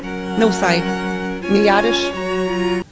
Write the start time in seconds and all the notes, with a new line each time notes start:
0.00 F#3 C#4 A#4 F#5
1.41 C#4 F4 C#5 G#5
2.13 F#3 F#4 A#5
2.47 F4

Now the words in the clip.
Não sei. Milhares?